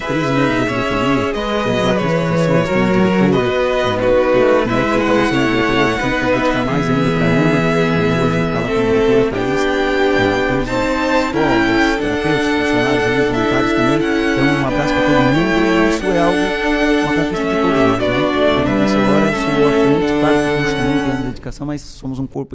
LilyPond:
<<
  \new Staff \with { instrumentName = "violin" } { \time 4/4 \tempo 4 = 90 e''2 dis''4 cis''4~ | cis''4 dis''4 b'4 e''8 fis''8~ | fis''4. e''2~ e''8~ | e''2 g''2 |
a''4 g''4 fis''2 | e''4 fis''4 g''2 | fis''2 e''4 d''4 | e''2 fis''2 | }
  \new Staff \with { instrumentName = "violin" } { \time 4/4 b'4 cis''4 b'2 | ais'4 b'4 fis'4 b'4 | cis''4 b'4 gis'2~ | gis'4 a'4 g'2 |
c''4 ais'8 a'2~ a'8~ | a'2 b'4 cis''4 | a'2~ a'8 g'8 fis'4 | b'4 a'2. | }
  \new Staff \with { instrumentName = "viola" } { \time 4/4 gis'1 | fis'2 dis'4 e'4~ | e'4 dis'4 b2~ | b4 c'4 d'2 |
dis'4 e'4 d'2 | e'2 d'4 e'4 | d'2 cis'4 d'4~ | d'4 cis'4 d'4 cis'4 | }
  \new Staff \with { instrumentName = "cello" } { \time 4/4 e'8 dis'8 cis'4 gis8 fis8 e4 | fis4 b4. a8 gis4 | a4 b4 e2~ | e4 a4 b2 |
c'4 cis'4 d'2~ | d'4 cis'4 b4 a4 | d'2 a4 b8 a8 | g4 a4 d2 | }
>>